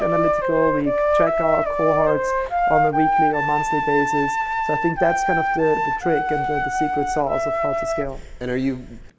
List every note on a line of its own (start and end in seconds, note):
0.00 0.41 D5
0.41 0.82 C5
0.85 1.25 D5
1.25 1.65 E5
1.65 2.06 D5
2.06 2.48 C5
2.49 2.90 F5
2.91 3.32 G5
3.32 4.96 A5
4.96 5.58 G5
5.58 5.99 A5
6.00 7.24 F#5
7.25 8.08 E5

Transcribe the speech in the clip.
analytical. We track our cohorts on a weekly or monthly basis. So I think that's kind of the, the trick and the, the secret sauce of how to scale. And are you